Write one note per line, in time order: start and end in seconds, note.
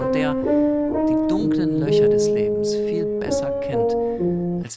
0.00 0.45 C4
0.45 0.92 D4
0.94 1.40 D#4
1.40 1.85 D#3
1.85 3.24 G#3
3.27 3.72 C#4
3.72 4.18 A#3
4.18 4.63 F3